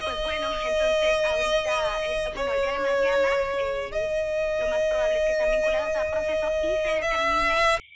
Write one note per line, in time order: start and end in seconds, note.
0.00 2.34 D#5
2.36 3.91 C#5
3.91 7.02 D#5
7.02 7.80 E5